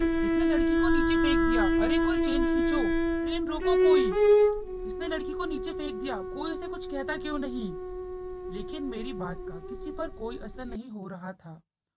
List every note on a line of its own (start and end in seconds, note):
0.00 3.59 E4
3.60 4.11 F#4
4.11 4.61 G#4
4.61 10.76 F#4